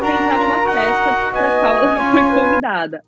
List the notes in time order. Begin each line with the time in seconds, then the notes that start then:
0.00 D4 F#4 A#4 A#5
0.33 F4
0.64 D#4 F#4 F#5
1.32 B3 D#5 G#5
1.96 C#4 F4 C#5
2.29 B4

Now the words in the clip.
quer entrar numa festa para qual ela não foi convidada.